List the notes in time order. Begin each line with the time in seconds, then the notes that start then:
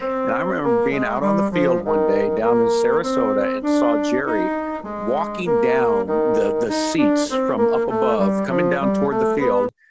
0.00 C4
0.63 A#3
0.91 G#3
1.20 G3
1.52 F3
1.85 D#3
2.42 A#3
3.02 C4
3.62 D4
4.26 D#4
4.83 G#3
5.45 A#3
6.06 D#3
6.68 D#4
6.97 D4
7.29 C4
7.56 A#3
7.89 A3
8.18 G3
8.48 F3
8.80 G3
9.09 A3
9.38 B3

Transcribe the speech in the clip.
And I remember being out on the field one day down in Sarasota and saw Jerry walking down the the seats from up above, coming down toward the field.